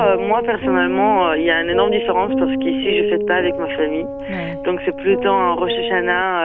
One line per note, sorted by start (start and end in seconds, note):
0.00 0.56 A#3
0.61 1.12 C4
1.12 1.68 C#4
1.72 2.27 A#3
2.27 2.83 C4
2.83 3.39 G#3
3.39 5.07 C#4
5.09 5.65 B3
5.65 6.21 A#3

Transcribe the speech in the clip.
euh, moi personnellement, euh, il y a une énorme différence parce qu'ici je ne fête pas avec ma famille. Donc c'est plutôt un Rosh Hashanah